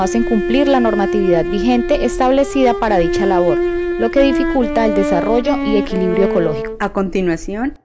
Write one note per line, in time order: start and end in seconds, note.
0.00 2.40 F4
2.40 2.83 G4
2.87 4.15 F4
4.15 4.58 E4
4.60 5.43 D4
5.43 5.87 C#4
5.89 6.76 A3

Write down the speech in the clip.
hacen cumplir la normatividad vigente establecida para dicha labor, lo que dificulta el desarrollo y equilibrio ecológico. A continuación,